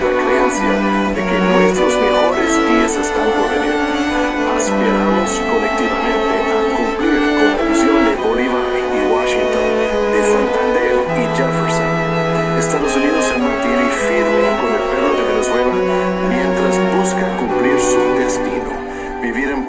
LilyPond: <<
  \new Staff \with { instrumentName = "violin" } { \time 4/4 \tempo 4 = 103 b'2 cis''4 d''4 | e''4 fis''2. | e''1 | fis''4 e''4 dis''2~ |
dis''2. e''4~ | e''2 gis''4 e''4~ | e''2 dis''4 cis''4~ | cis''2 b'2 | }
  \new Staff \with { instrumentName = "violin" } { \time 4/4 fis'4 b'4 ais'4 b'4 | a'2. b'4~ | b'4 a'2.~ | a'4. ais'8 b'2~ |
b'1~ | b'2 dis''4 cis''4 | b'4 cis''4. b'4. | ais'2 fis'2 | }
  \new Staff \with { instrumentName = "viola" } { \time 4/4 d'2 fis'2 | e'4 d'2.~ | d'4 cis'2. | d'4 e'4 fis'2~ |
fis'4 gis'4 a'8 fis'8 gis'4~ | gis'1~ | gis'4 fis'2.~ | fis'2 d'2 | }
  \new Staff \with { instrumentName = "cello" } { \time 4/4 b4 g4 fis4 b4 | cis'4 d'4. cis'8 b8 a8 | g4 a2. | d'4 cis'4 b2 |
a4 gis4 b4 e4~ | e2 c'4 cis'4 | gis4 ais4 b4 fis4~ | fis2 b,2 | }
>>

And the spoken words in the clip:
la creencia de que nuestros mejores días están por venir aspiramos colectivamente a cumplir con la visión de Bolívar y Washington, de Santander y Jefferson. Estados Unidos se mantiene firme con el pueblo de Venezuela mientras busca cumplir su destino, vivir en